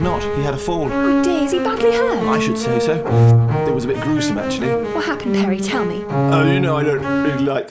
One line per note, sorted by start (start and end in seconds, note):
0.00 0.88 G#3
0.88 1.51 C#4
1.51 1.73 C4
1.78 2.20 A#3
2.20 2.61 A3
2.61 3.04 A#3
3.09 3.50 A#2
3.50 3.93 D#3
3.94 4.16 D#4
4.16 4.38 D4
4.38 4.60 C4
4.62 4.82 A#3
4.82 5.25 G#3
5.25 5.68 G3
5.69 6.11 G#3
6.11 6.98 C#3
7.03 7.46 C#4